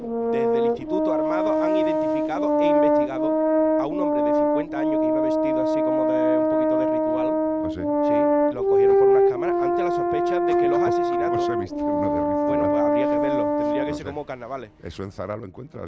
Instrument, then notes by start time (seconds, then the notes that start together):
horn
0.00 A#3
0.79 D#4
2.32 D4
3.09 D#4
3.89 D4
4.67 D#4
7.77 D4
8.56 G4
9.33 F4
11.70 D4